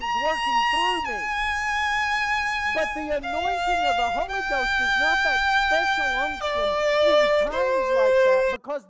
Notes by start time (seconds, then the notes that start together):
0.00 A#5
1.05 G#5
3.22 F5
4.28 G5
6.40 D5
7.52 C5